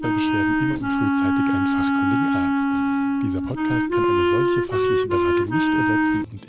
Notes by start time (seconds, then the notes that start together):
0.00 D#4
0.79 C#4
3.53 D#4
3.89 F4
4.68 F#4
5.07 F4
5.47 D#4